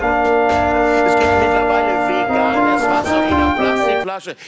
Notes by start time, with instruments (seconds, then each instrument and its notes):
0.00 tuba A#3, trombone D4, horn A#4, trumpet F5
2.27 tuba C4, trombone D#4
2.52 tuba D4, trombone F4
2.77 tuba A#3, trombone D4
3.04 trombone D#4, tuba D#4, trumpet G5
3.29 tuba D4, trombone F4
3.55 tuba C4, trombone G4, horn D#5
3.80 tuba A#3, horn D5